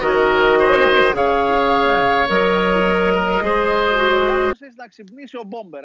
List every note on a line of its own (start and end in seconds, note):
0.00 1.13 D#3
0.00 1.12 F#4
0.00 0.58 A#4
0.00 1.13 D#5
0.59 1.15 C5
1.12 2.26 C#3
1.12 2.25 G#4
1.12 3.14 C#5
1.12 2.28 F5
2.28 3.41 F#3
2.28 3.40 A#4
2.28 4.53 D#5
3.14 3.42 A#4
3.40 4.53 G#3
3.40 3.96 G#4
3.40 4.53 C5
3.96 4.53 F#4